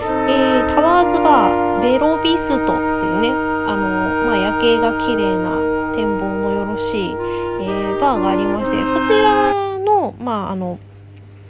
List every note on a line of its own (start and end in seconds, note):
0.00 0.99 C4
0.00 0.97 D#4
0.00 0.95 A4
0.00 0.96 D#5
0.97 1.90 D4
0.97 1.92 F4
0.97 8.57 A#4
0.97 1.91 F5
1.90 3.81 D#4
1.90 7.16 D#4
1.90 9.05 G5
3.83 7.64 D#3
7.16 7.63 F4
7.64 8.12 D#4
7.64 8.11 G4
8.11 8.58 D4
8.11 8.58 F4
8.57 9.53 C4
8.57 9.53 D#4
8.57 9.53 C5
9.05 9.53 G#5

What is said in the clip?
えータワーズバーベロビストっていうねあの、まあ、夜景が綺麗な展望のよろしい、えーバーがありましてそちらのまああの